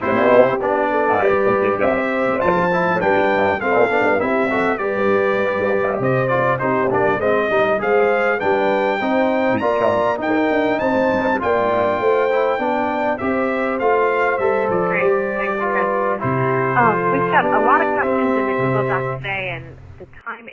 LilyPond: <<
  \new Staff \with { instrumentName = "trumpet" } { \time 4/4 \tempo 4 = 100 c''4 d''2 e''4 | a''4 g''4 f''4 e''4 | d''2 dis''8 d''8 c''8 d''8 | dis''4 f''4 g''2 |
ais''4 g''4 a''4 g''4~ | g''2 e''4 f''4 | e''8 d''2~ d''8 c''4~ | c''4 d''4 e''2 | }
  \new Staff \with { instrumentName = "horn" } { \time 4/4 g'4. a'8 b'4 c''4~ | c''4 b'4 a'4 g'8 a'8 | b'2 c''4 g'4 | c''8 dis''8 c''4 b'4 c''4 |
d''4 ais'4 c''4 d''4 | c''4 d''4 c''2~ | c''2 b'4 g'4 | a'4 g'2. | }
  \new Staff \with { instrumentName = "trombone" } { \time 4/4 e'4 d'4 g'2 | f'8 e'8 d'4 c'8 d'8 e'8 fis'8 | g'2~ g'8 f'8 dis'8 d'8 | c'8 dis'8 gis'4 d'4 dis'4 |
f'4 dis'2 f'4~ | f'8 e'8 d'4 g'4 f'4 | a'4 g'4 f'4 e'4 | f'4 d'4 c'2 | }
  \new Staff \with { instrumentName = "tuba" } { \time 4/4 c'4 b4 g4 c'4 | f4 g4 a8 b8 c'4 | g2 c4 c'8 ais8 | gis8 g8 gis4 g4 c'4 |
ais4 dis'8 d'8 c'4 ais4 | a4 b4 c'4 a4 | g8 f8 g2 c4 | f4 b4 c'4 c4 | }
>>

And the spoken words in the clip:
general uh, is something that that is very um, powerful uh, when you want to go about sort of solving that uh, that um, these challenges uh, in, in diverse communities. That's great. Thanks, Chris. Um, we've got a lot of questions in the Google Doc today, and the time